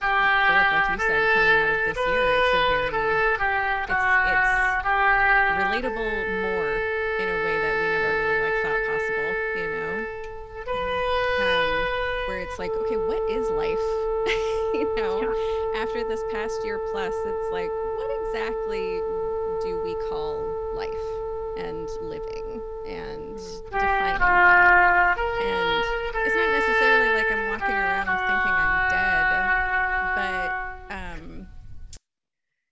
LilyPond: \new Staff \with { instrumentName = "oboe" } { \time 4/4 \tempo 4 = 62 g'4 a'4 b'4 a'8 g'8 | fis'4 g'4 a'2~ | a'2. b'4~ | b'4 a'2.~ |
a'1~ | a'1~ | a'8 g'8 f'4 ais'4 a'4~ | a'8 g'8 fis'2. | }